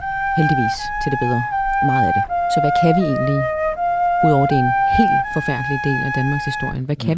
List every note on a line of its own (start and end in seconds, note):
0.00 0.75 G5
0.78 1.51 G#5
1.51 2.26 G5
2.28 2.99 F5
2.99 3.74 D#5
3.75 4.49 F5
4.49 5.23 G5
5.23 6.73 G#5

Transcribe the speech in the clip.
Heldigvis til det bedre. Meget af det. Så hvad kan vi egentlig, udover det er en helt forfærdelig del af Danmarks historie, hvad kan mm.